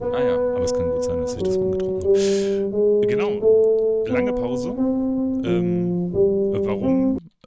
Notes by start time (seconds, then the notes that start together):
0.01 B3
1.38 F#3
2.03 G3
2.71 G#3
3.41 A3
4.09 B3
4.76 C4
5.45 F3
6.13 G3
6.81 C4